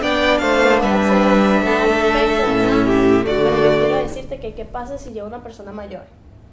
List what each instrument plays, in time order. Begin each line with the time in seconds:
0.00 cello B3, viola D4, violin D5 G5
0.38 cello A3, violin C5 F5
0.81 cello G3, violin B4 E5
1.61 cello A3, violin A4
2.44 cello A2, viola C#4
2.85 violin G4
3.22 cello D3, viola A3, violin F#4 D5